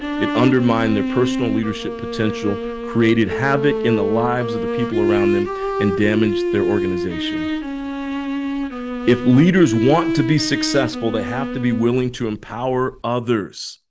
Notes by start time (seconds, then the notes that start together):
0.00 D4
0.55 C4
1.62 A#3
3.28 A3
4.39 A#3
4.92 F4
5.45 G4
6.01 F4
7.09 D#4
7.61 C#4
8.70 B3
9.56 E4
10.36 D#4
10.91 B3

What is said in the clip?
it undermined their personal leadership potential, created havoc in the lives of the people around them, and damaged their organization. If leaders want to be successful, they have to be willing to empower others.